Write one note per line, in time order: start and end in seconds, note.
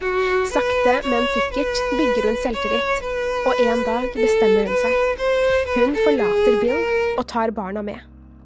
0.01 0.50 F#4
0.50 1.00 B4
1.02 1.50 C#5
1.50 2.51 B4
2.53 3.00 C#5
3.00 4.14 B4
4.16 4.65 A4
4.65 5.16 B4
5.18 5.65 C5
5.65 5.90 B4
5.94 6.17 A4
6.17 6.67 G#4
6.67 7.17 A#4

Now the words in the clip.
Sakte, men sikkert bygger hun selvtillit, og en dag bestemmer hun seg. Hun forlater Bill og tar barna med.